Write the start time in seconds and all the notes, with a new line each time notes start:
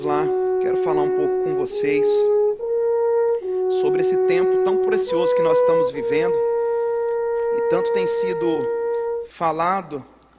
0.00 F#4
1.70 G#4
2.59 A#4
3.41 F#4
5.07 B4
5.93 A#4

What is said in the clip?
lá, quero falar um pouco com vocês sobre esse tempo tão precioso que nós estamos vivendo. E tanto tem sido falado